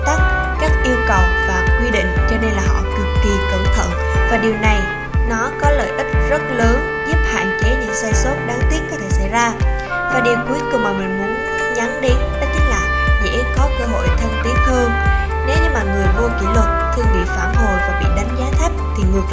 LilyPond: \new Staff \with { instrumentName = "oboe" } { \time 4/4 \tempo 4 = 106 fis'4 a'2.~ | a'4 b'2 a'4 | gis'4 a'2.~ | a'1~ |
a'4 g'8 f'4 ais'4 a'8~ | a'4. d''2~ d''8 | c''8 b'8 c''8 d''8 g'4 a'4 | g'8 f'8 e'4 a'8 fis'8 g'4 | }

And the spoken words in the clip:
tắc, các yêu cầu và quy định, cho nên là họ cực kỳ cẩn thận. Và điều này, nó có lợi ích rất lớn, giúp hạn chế những sai sót đáng tiếc có thể xảy ra. Và điều cuối cùng mà mình muốn nhắn đến, đó chính là dễ có cơ hội thân tiến hơn. Nếu như mà người vô kỷ luật thường bị phản hồi và bị đánh giá thấp, thì ngược